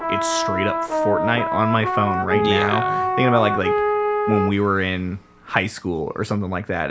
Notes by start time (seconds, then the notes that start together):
0.00 E4
0.89 D#4
1.36 E4
1.83 F#4
2.28 G#4
2.71 F#4
3.62 G#4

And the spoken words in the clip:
it's straight up Fortnite on my phone right now. Thinking about like like when we were in high school or something like that.